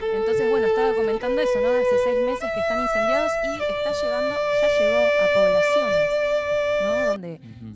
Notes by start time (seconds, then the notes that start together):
0.00 A4
1.21 B4
2.39 E5
3.59 D5